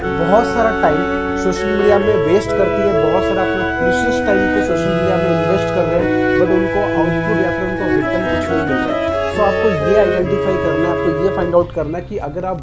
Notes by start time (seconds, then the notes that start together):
0.00 F#3 C#4 A4 F#5
1.55 F#4 C#5
1.78 G#3
2.00 A3 E4
2.44 G#3 B4 E5
2.89 A3 C#5
3.35 F#5
3.76 B3 B4
4.22 D#4
4.65 E3 G#4 E5
5.99 D#4 F#4 F#5
6.43 E4 G#5
6.94 E3
7.34 E4
7.77 D#4 F#4
8.01 C#4 E4 E5
8.21 B3 D#4
8.46 A#3 C#4 F#5
8.66 C4 D#4 D#5
8.88 C#4 E4 E5
9.12 G#4 C#5
9.33 F#3 A4 D#5
9.78 G#3 G#4 C5
10.02 F#4
10.21 C#3 E4 G#4 C#5